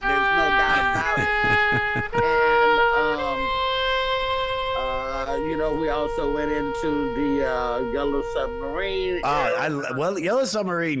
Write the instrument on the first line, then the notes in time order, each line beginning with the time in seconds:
oboe
0.01 G4
1.04 G#4
2.12 A#4
3.17 C5
5.26 A#4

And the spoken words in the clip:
There's no doubt about it. and um uh you know we also went into the uh Yellow Submarine. Oh, I, well, Yellow Submarine.